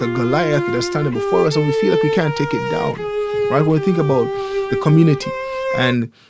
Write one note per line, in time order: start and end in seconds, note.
0.00 1.11 F4
1.13 1.51 G4
1.51 2.20 A4
2.20 2.94 A#4
2.96 3.70 G#4
3.75 5.21 G4
5.21 5.95 C5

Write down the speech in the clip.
a goliath that's standing before us and we feel like we can't take it down right? When we think about the community and